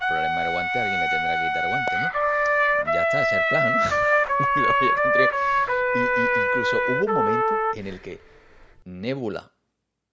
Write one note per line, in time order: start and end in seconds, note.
0.00 2.12 F#5
2.13 2.84 D5
2.86 3.90 E5
3.90 4.25 D5
4.28 4.96 C#5
4.96 5.31 D5
5.32 5.67 C#5
5.68 7.07 B4
7.07 7.77 A4